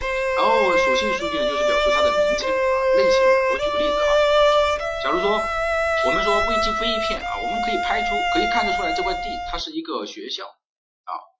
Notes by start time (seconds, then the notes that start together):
0.01 C5
1.19 D5
2.41 C5
3.58 D5
4.79 E5
7.21 F5